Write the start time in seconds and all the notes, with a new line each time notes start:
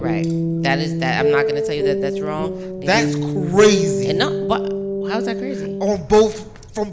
0.00 E3
1.17 A3
1.77 G3
2.37 F#3
2.93 D3
3.53 G3